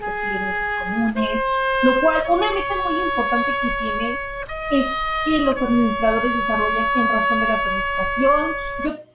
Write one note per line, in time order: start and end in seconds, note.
0.00 1.11 G#4
1.15 2.23 C5
2.23 4.45 C#5
4.47 5.55 D#5
5.55 8.88 C#5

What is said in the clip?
persigue metas comunes, lo cual una meta muy importante que tiene es que los administradores desarrollan en razón de la planificación, yo,